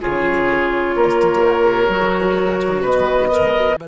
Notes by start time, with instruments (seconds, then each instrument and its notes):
0.00 bassoon C#3, clarinet F4, oboe G#4, flute C#5
0.95 bassoon A#3, oboe A#4
1.88 bassoon F#3, clarinet F#4
2.81 bassoon B3, oboe B4, flute D#5
3.28 clarinet A#4, oboe D#5